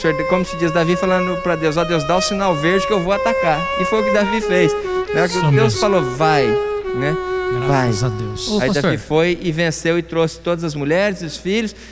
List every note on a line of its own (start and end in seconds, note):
0.00 0.44 C5
0.45 1.76 C#5
1.76 2.41 D#5
2.41 3.07 C#5
3.11 3.53 C5
3.53 3.96 C#5
3.96 4.18 C5
4.20 4.40 A#4
4.40 4.84 G#4
4.84 5.06 F#4
5.07 5.29 G#4
5.30 5.51 A#4
5.51 5.73 G#4
5.74 6.18 F#4
6.18 6.83 G#4
6.83 8.60 F#4